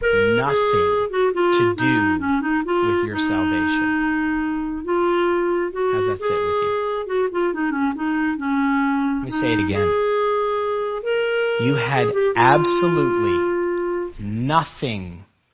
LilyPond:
\new Staff \with { instrumentName = "clarinet" } { \time 4/4 \tempo 4 = 136 ais'4 gis'4. fis'8 f'4 | dis'4 cis'8 dis'8 f'4 dis'4~ | dis'2. f'4~ | f'4 fis'4 gis'2 |
fis'8 f'8 dis'8 cis'8 dis'4 cis'4~ | cis'4 dis'4 gis'2~ | gis'4 ais'2 gis'8 g'8 | f'1 | }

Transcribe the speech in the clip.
nothing to do with your salvation. How's that sit with you? Let me say it again. You had absolutely nothing